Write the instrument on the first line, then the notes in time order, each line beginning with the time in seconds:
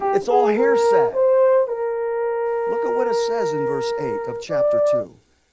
horn
0.00 G4
0.28 G#4
0.56 A#4
1.13 C5
1.67 A#4
4.49 D5